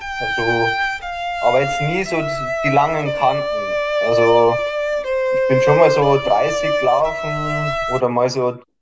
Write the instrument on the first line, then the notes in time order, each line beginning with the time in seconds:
violin
0.00 G5
1.01 F5
2.05 E5
3.05 D5
5.03 C5
6.01 D5
7.04 E5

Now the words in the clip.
Also, aber jetzt nie so die langen Kanten. Also ich bin schon mal so 30 gelaufen oder mal so